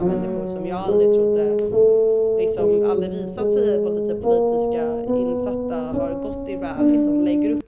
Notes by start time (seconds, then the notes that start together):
0.00 F#3
0.86 G#3
1.71 A3
2.57 G#3
2.94 F#3
3.36 G#3
4.23 A#3
5.07 B3
5.92 C#4
6.76 D4